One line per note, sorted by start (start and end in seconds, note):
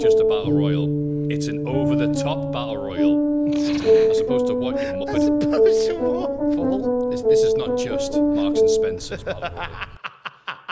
0.00 0.43 A3
0.44 1.71 D3
1.72 2.14 D4
2.14 2.96 C#4
2.96 3.81 D4
3.84 4.26 A3
4.27 4.69 B3
4.69 5.12 C#4
5.12 5.54 D4
5.54 5.97 A3
5.99 6.19 B3
6.19 6.38 C#4
6.38 6.60 D4
6.62 6.81 C4
6.81 7.23 B3
7.23 7.65 A3
7.66 7.87 B3
7.90 8.11 C#4
8.12 8.54 D4
8.54 8.96 A3